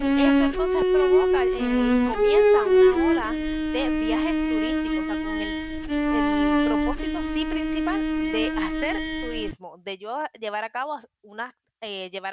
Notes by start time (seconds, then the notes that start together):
0.00 C#4
0.53 F#4
1.59 B3
2.14 G#4
2.65 F#4
2.94 E4
3.23 D#4
5.88 D4
6.98 D#4